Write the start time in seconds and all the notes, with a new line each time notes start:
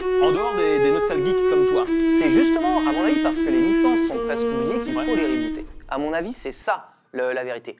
0.00 F#4
0.35 G#4
1.09 F#4
1.87 E4
2.59 D#4
3.35 E4
4.12 A#3
4.85 D#4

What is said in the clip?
en dehors des, des nostalgiques comme toi C'est justement, à mon avis, parce que les licences sont presque oubliées qu'il Ouais. faut les rebooter. À mon avis, c'est ça le- la vérité.